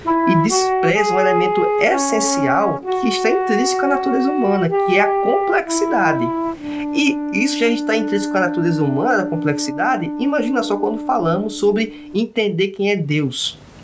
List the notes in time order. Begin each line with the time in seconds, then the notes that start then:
0.04 E4
0.48 F#4
0.92 G#4
1.86 C#4
2.81 F#4
4.67 G4
5.62 E4
6.54 D4